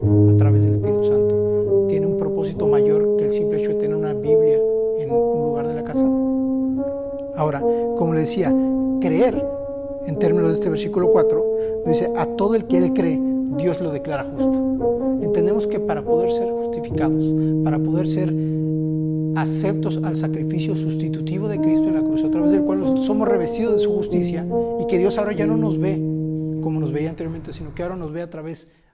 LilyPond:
\new Staff \with { instrumentName = "tuba" } { \time 4/4 \tempo 4 = 71 gis,4 gis4 g4 gis4~ | gis4 a4 ais4 c'4 | cis'4 ais4 c'4 cis'4 | gis4 a4 ais4 c'4 |
cis'4 c'8 ais16 c'16 gis4 ais4 | dis1~ | dis4. dis'4 d'8 c'8 ais8 | gis8 f8 ais4 dis2 | }